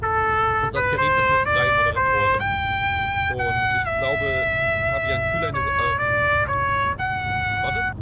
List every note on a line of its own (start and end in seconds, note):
0.02 0.74 A4
0.74 0.97 B4
0.97 1.45 C5
1.45 1.93 D5
1.95 2.39 C5
2.39 3.35 G5
3.38 3.85 F#5
3.85 5.53 E5
5.53 5.98 C#5
5.98 6.46 D5
6.47 6.95 C#5
6.98 7.93 F#5